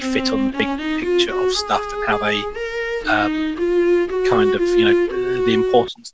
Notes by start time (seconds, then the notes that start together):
0.00 C4
0.53 C#4
0.78 D#4
1.02 F4
1.29 F#4
1.54 G#4
2.55 A#4
3.04 D#4
3.58 F4
4.09 F#4
4.57 F4
5.10 F#4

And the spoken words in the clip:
fit on the big picture of stuff and how they um, kind of you know uh, the importance